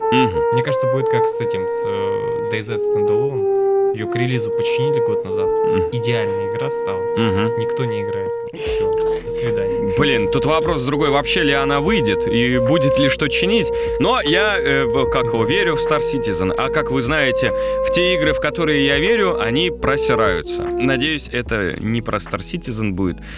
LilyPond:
\new Staff \with { instrumentName = "horn" } { \time 4/4 \tempo 4 = 91 a'8 ais'8 c''8 a'8 ais'2 | gis'4 g'4 f'8 ais'4. | a'4 ais'2.~ | ais'4 a'4 ais'2~ |
ais'8 a'8 ais'2 c''4 | ais'4. a'8 ais'2~ | ais'2 c''2 | ais'2 a'4 f'4 | }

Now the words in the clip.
Мгм. Мне кажется, будет как с этим, с э, DayZ Standalone. Ее к релизу починили год назад. М. Идеальная игра стала. Мгм. Никто не играет. Все. До свидания. Блин, тут вопрос другой, вообще ли она выйдет и будет ли что чинить. Но я, э, как его, верю в Star Citizen. А как вы знаете, в те игры, в которые я верю, они просираются. Надеюсь, это не про Star Citizen будет.